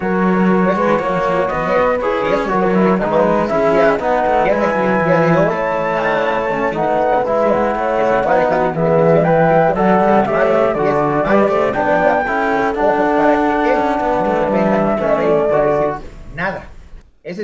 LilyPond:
<<
  \new Staff \with { instrumentName = "flute" } { \time 4/4 \tempo 4 = 120 cis''2. dis''4 | cis''2 b'4 e''4 | fis''4 gis''2 a''4~ | a''4. fis''4 e''8 fis''4~ |
fis''4. e''4 g''4 fis''8~ | fis''8 e''4 d''2 g''8~ | g''4. fis''2~ fis''8~ | fis''4 e''4. d''4. | }
  \new Staff \with { instrumentName = "horn" } { \time 4/4 ais'4. b'8 cis''4 b'4~ | b'4 ais'4 b'4 gis'4 | b'2. cis''4~ | cis''4. b'2 cis''8~ |
cis''8 b'8 fis'8 gis'4 e''4 d''8~ | d''8 cis''4 a'4 b'8 c''8 d''8~ | d''8 a'2.~ a'8 | b'2 a'2 | }
  \new Staff \with { instrumentName = "trombone" } { \time 4/4 fis'1 | gis'4 fis'8 e'8 dis'4 e'4 | dis'4 e'2.~ | e'4 cis'8 dis'4 e'4.~ |
e'8 dis'4 b4 b'4 a'8~ | a'8 g'4 fis'4 g'4 d'8~ | d'8 e'4 d'2~ d'8~ | d'2 cis'4 fis'4 | }
  \new Staff \with { instrumentName = "cello" } { \time 4/4 fis4. gis8 ais4 b4 | e'8 cis'8 fis4 gis4 cis'4 | b8 a8 gis8 fis8 e4 a4~ | a2~ a8 gis4 a8~ |
a8 b4 e2 fis8 | g8 a4 d4 g8 a8 b8~ | b8 cis'4 d'2 cis'8 | b8 a8 g4 a4 d4 | }
>>